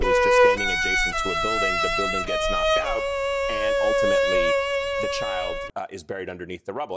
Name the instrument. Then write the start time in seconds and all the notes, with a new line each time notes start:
violin
0.02 B4
0.57 F#5
1.12 E5
2.26 D#5
2.83 C#5